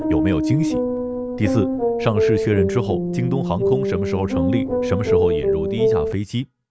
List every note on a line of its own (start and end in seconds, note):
0.00 0.70 D#4
0.70 1.42 B3
1.44 1.78 C4
1.78 2.14 A#3
2.14 2.50 A3
2.51 2.87 G3
2.87 3.58 F3
3.58 4.30 G3
4.30 4.66 C4
4.69 5.05 B3
5.05 5.41 A3
5.42 5.77 G3
5.77 6.12 A3